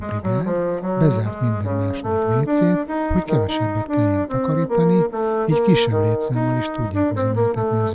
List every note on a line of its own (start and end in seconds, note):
0.01 0.21 G#3
0.22 0.43 F#3
0.44 0.81 F3
0.81 1.22 F#3
1.24 1.63 G#3
1.63 2.02 C#3
2.02 2.43 A3
2.45 2.86 D4
2.87 3.26 D#4
3.26 3.47 D#3
3.47 3.88 D#4
3.88 4.28 D4
4.28 4.68 C4
4.68 5.09 A#3
5.11 5.49 A3
5.49 5.89 A#3
5.90 6.30 D#3
6.34 6.93 D#4
6.93 7.14 D4
7.15 7.35 C4
7.35 7.54 A#3
7.54 7.93 A3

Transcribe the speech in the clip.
brigád bezárt minden második vécét, hogy kevesebbet kelljen takarítani, így kisebb létszámmal is tudják üzemeltetni az